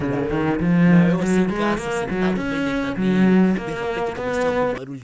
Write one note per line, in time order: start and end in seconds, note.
0.00 0.29 C#3
0.29 0.59 D#3
0.59 1.19 F3
1.19 1.49 F#3
1.49 1.77 G#3
1.77 2.07 A#3
2.10 2.36 F#3
2.36 2.95 C#4
2.96 3.56 F#3
3.57 4.16 A#3
4.16 4.75 B3